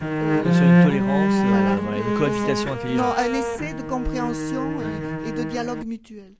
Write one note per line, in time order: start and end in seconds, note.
0.00 0.45 D#3
0.45 0.89 F3
0.89 1.77 G3
1.77 2.67 G#3
2.69 3.58 A#3
3.59 5.82 D#3